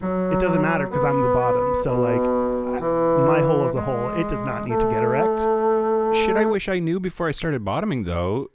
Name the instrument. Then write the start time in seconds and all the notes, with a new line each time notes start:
bassoon
0.01 F#3
0.89 B3
1.87 B2
2.79 E3
3.75 G#3
4.68 A3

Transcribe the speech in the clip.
it doesn't matter because i'm the bottom. So like I, my hole as a whole it does not need to get erect. Should I wish I knew before I started bottoming, though.